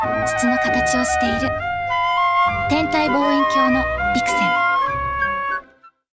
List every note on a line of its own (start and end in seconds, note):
0.00 1.59 D#5
1.59 3.19 F5
3.20 3.97 D#5
3.97 4.77 F5
4.80 5.60 C#5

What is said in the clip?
筒の形をしている。天体望遠鏡のビクセン。